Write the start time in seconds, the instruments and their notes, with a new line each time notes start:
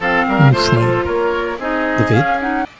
0.00 bassoon F3, clarinet C4, oboe A4, flute F5
0.27 bassoon G3, oboe A#4
0.52 bassoon A3, clarinet F4, oboe C5, flute C5
0.80 bassoon F3, oboe A4
1.04 bassoon A#3, oboe A#4, flute C#5
1.58 bassoon C4, clarinet D#4, oboe G#4, flute D#5
2.12 clarinet C#4, bassoon C#4, flute F5
2.40 clarinet D#4, flute F#5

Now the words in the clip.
המושמעים. דוד?